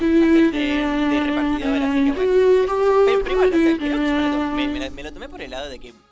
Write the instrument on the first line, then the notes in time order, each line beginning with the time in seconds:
viola
0.00 E4
0.52 D4
1.60 C#4
2.16 F#4
2.67 G4
3.26 F#4
3.52 E4
3.79 D4